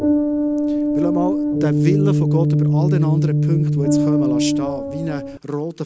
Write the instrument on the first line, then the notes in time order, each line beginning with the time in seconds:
tuba
0.00 D4
1.52 D3
3.83 D4
4.59 C#4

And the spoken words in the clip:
Wir lassen mal den Willen von Gott über all den anderen Punkten, die jetzt kommen, stehen, wie ein roter